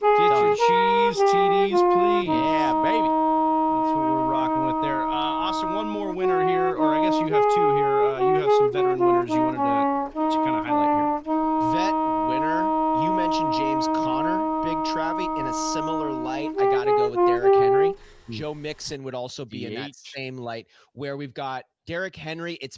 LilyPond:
\new Staff \with { instrumentName = "saxophone" } { \time 4/4 \tempo 4 = 107 gis'4 ais'4 g'4 f'4 | dis'1~ | dis'2. fis'4 | dis'4 gis'4. fis'8 gis'8 fis'8 |
f'8 dis'8 cis'4 dis'4 d'4 | dis'1~ | dis'1~ | dis'4. g'8 gis'8 f'8 g'4 | }